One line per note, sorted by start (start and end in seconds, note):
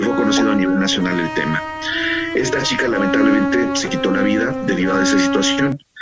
0.00 0.95 C#4
1.00 1.92 D#4
1.92 2.39 E4
2.41 2.89 D#4
2.89 3.84 C#4
3.86 4.81 C4
4.82 5.72 C#4